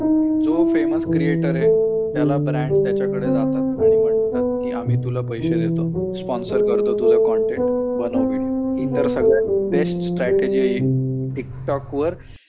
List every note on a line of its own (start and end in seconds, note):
0.00 0.50 D#4
0.50 1.04 E4
1.05 1.59 E3
1.59 2.13 A3
2.14 2.68 D3
2.68 3.22 G3
3.23 3.77 C4
3.78 4.32 A3
4.32 4.86 B3
4.86 5.39 B2
5.39 5.93 E3
5.94 6.48 F#3
6.48 7.00 G#3
7.00 7.55 A3
7.56 8.10 B3
8.12 8.91 C4
8.91 9.18 B3
9.19 9.46 A3
9.46 9.70 G3
9.70 10.24 F3
10.26 10.78 G3
10.78 11.32 C3